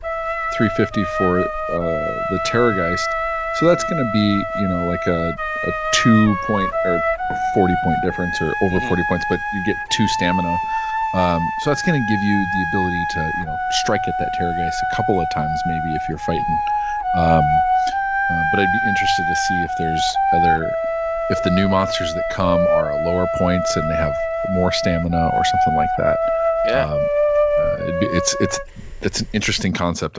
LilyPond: \new Staff \with { instrumentName = "flute" } { \time 4/4 \tempo 4 = 67 e''4 dis''4 e''2~ | e''2 dis''4 cis''8 e''8 | fis''4 gis''2 a''4~ | a''4 gis''2 fis''4~ |
fis''2 gis''4 fis''4 | g''2 fis''8 g''8 e''4~ | e''4 d''8 e''2~ e''8 | fis''4 e''4 d''4 cis''4 | }